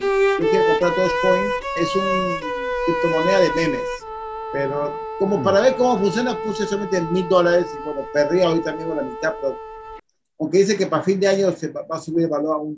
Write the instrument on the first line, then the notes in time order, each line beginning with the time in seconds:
violin
0.00 G4
0.41 A4
0.81 B4
1.62 C#5
2.41 B4
3.99 A4